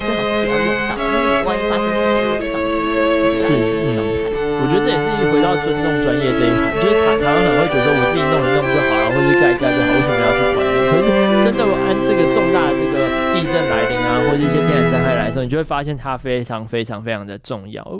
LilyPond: <<
  \new Staff \with { instrumentName = "violin" } { \time 4/4 \tempo 4 = 125 dis''4 fis''4 e''4 dis''4~ | dis''4 cis''2.~ | cis''4 fis''2.~ | fis''4 e''2 f''4 |
g''4 e''8 f''8 g''4 a''4 | g''4 f''4 e''4 d''4 | c''2. e''4 | fis''2 e''2 | }
  \new Staff \with { instrumentName = "violin" } { \time 4/4 c''2 cis''4 c''4~ | c''4 cis''2 a'4~ | a'1~ | a'2 cis''4 d''4~ |
d''4 c''2. | d''2~ d''8 c''4 b'8 | g'1 | c''4 b'8 a'8 gis'2 | }
  \new Staff \with { instrumentName = "viola" } { \time 4/4 gis'1~ | gis'8 fis'8 e'2.~ | e'4 d'2.~ | d'4 e'4 a'2 |
g'2. f'4 | d'4 g'2~ g'8 f'8 | e'1~ | e'4 dis'4 b2 | }
  \new Staff \with { instrumentName = "cello" } { \time 4/4 gis2 cis'4 gis4~ | gis4 a2.~ | a4 d2. | d'4 cis'4 a4 d'4 |
b4 c'8 d'8 e'4 f'4 | b2 c'4 g4 | c2. c'4 | b8 a8 b4 e2 | }
>>